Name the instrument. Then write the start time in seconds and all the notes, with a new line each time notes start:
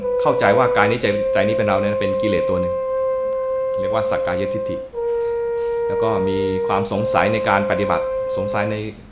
horn
0.00 B4
1.01 C5
4.93 A#4
6.93 C5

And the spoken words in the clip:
เข้าใจว่ากายนี้ใจใจนี้เป็นเราเนี่ยเป็นกิเลสตัวหนึ่งเรียกว่าสักกายทิฏฐิแล้วก็มีความสงสัยในการปฏิบัติสงสัยใน